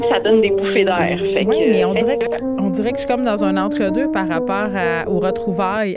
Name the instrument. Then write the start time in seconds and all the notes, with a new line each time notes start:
tuba
0.00 A#3
0.26 A3
0.46 G3
0.98 F3
1.18 G3
1.44 A3
1.93 A#3
2.40 C4
2.89 C#4
3.36 D4
3.86 D#4
4.32 B3
4.79 A#3
5.04 G#3
5.27 A#3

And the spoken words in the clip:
que ça donne des bouffées d'air. Oui, mais on dirait, que, on dirait que je suis comme dans un entre-deux par rapport à- aux retrouvailles